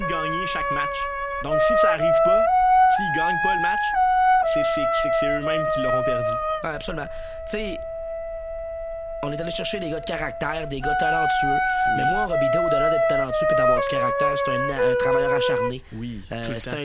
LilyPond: \new Staff \with { instrumentName = "flute" } { \time 4/4 \tempo 4 = 122 cis''2. dis''4 | e''4 fis''4 gis''2 | fis''4 e''2 dis''4~ | dis''4. e''2~ e''8~ |
e''1~ | e''2 fis''2~ | fis''4 e''2 dis''4 | cis''2 b'2 | }